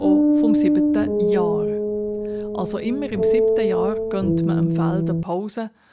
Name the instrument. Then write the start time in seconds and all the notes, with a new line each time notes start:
tuba
0.00 D4
1.04 G#3
3.16 A3
4.22 E3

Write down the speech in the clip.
auch vom siebten Jahr. Also immer im siebten Jahr gönnt man am Feld eine Pause